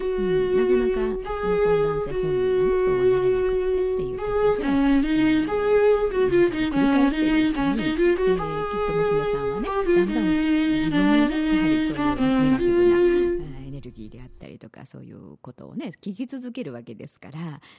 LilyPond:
\new Staff \with { instrumentName = "viola" } { \time 4/4 \tempo 4 = 143 fis'2. gis'4~ | gis'4 fis'2.~ | fis'2 gis'4 cis'4 | dis'4 gis'4. fis'8 f'8 dis'8 |
cis'4 dis'4 cis'8 dis'8 f'8 fis'8 | gis'2. g'8 f'8 | dis'2 d'4 dis'4~ | dis'8 d'8 c'4 f'2 | }